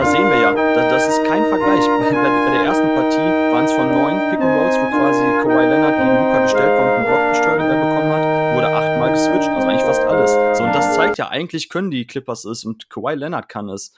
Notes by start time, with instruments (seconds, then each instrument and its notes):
0.00 tuba D4, trombone F4, horn A#4, trumpet F5
0.53 tuba D#4, trombone D#4, trumpet G5
1.10 trumpet A#5
1.60 tuba D4, trombone F4
2.00 trombone D#4
2.12 trombone F4, trumpet G#5
2.66 tuba D#4, trombone D#4, trumpet G5
3.87 tuba D4
4.38 tuba C4, horn C5, trumpet G#5
4.91 tuba D4, trombone F4, horn A#4
5.42 tuba D#4, trombone D#4, trumpet G5
5.97 tuba C4, horn C5
6.51 tuba G#3, trumpet F5
7.01 tuba A#3, trombone D4, horn A#4
7.55 tuba D#3, trombone D#4, trumpet G5
9.05 tuba D#4
9.27 tuba D4
9.55 tuba C4, horn C5
9.84 tuba A#3
10.10 tuba G#3, trumpet F5
10.62 tuba A#3, trombone D4, horn A#4
10.89 horn G#4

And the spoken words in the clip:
da sehen wir ja, da, das ist kein Vergleich. Bei, bei, bei der ersten Partie waren es von neun Pick and Rolls, wo quasi Kawhi Leonard gegen Luka gestellt war und einen Block äh, bekommen hat, wurde achtmal geswitcht, also eigentlich fast alles. So, und mhm. das zeigt ja, eigentlich können die Clippers es und Kawhi Leonard kann es.